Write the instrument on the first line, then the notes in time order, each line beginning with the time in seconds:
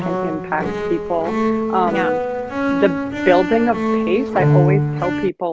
double bass
0.00 F#3
0.64 G#3
1.27 A3
1.89 B3
2.49 C#4
3.12 D4
3.73 A3
4.39 D3
5.00 D4